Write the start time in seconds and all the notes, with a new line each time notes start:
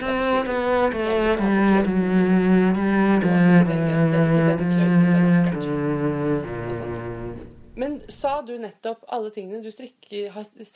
0.00 C4
0.45 B3
0.92 A3
1.38 G3
1.85 F#3
2.75 G3
3.22 F3
3.65 E3
4.59 F3
5.54 D3
6.43 A#2